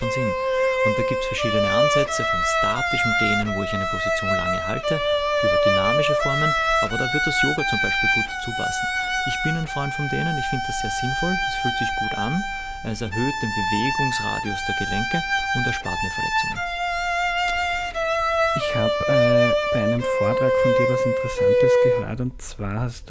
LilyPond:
\new Staff \with { instrumentName = "violin" } { \time 4/4 \tempo 4 = 87 c''2 d''4 e''4 | f''4 e''2 d''4~ | d''4 e''4 fis''4 g''4 | fis''2 g''2~ |
g''2. a''4~ | a''4 g''2 a''4 | f''2 e''4 d''4~ | d''4 c''2 b'4 | }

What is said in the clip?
schon Sinn. Und da gibt es verschiedene Ansätze von statischem Dehnen, wo ich eine Position lange halte, über dynamische Formen, aber da wird das Yoga zum Beispiel gut dazu passen. Ich bin ein Freund von denen, ich finde das sehr sinnvoll, es fühlt sich gut an, es erhöht den Bewegungsradius der Gelenke und erspart mir Verletzungen. Ich habe äh, bei einem Vortrag von dir was Interessantes gehört und zwar hast